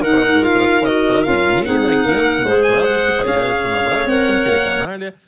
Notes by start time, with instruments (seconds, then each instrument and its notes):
0.00 tuba D#4, clarinet D#4 A#4, violin F#5
0.40 clarinet F4, violin F5
0.85 clarinet F#4, violin D#5
1.23 tuba C#4, clarinet F4, violin F5
1.65 tuba C4, clarinet D#4 G#4, violin F#5
2.05 tuba A#3, clarinet A#4
2.42 tuba G#3, clarinet G#4 C5
2.62 violin G#5
2.83 violin F#5
3.24 tuba C#4, clarinet C#5, violin F5
4.05 tuba C4, clarinet A#4, violin F#5
4.46 tuba A#3